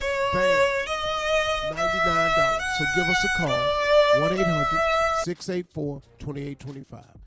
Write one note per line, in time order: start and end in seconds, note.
0.00 0.86 C#5
0.86 1.73 D#5
1.77 2.59 E5
2.59 3.46 F#5
3.47 4.34 D5
4.37 5.24 E5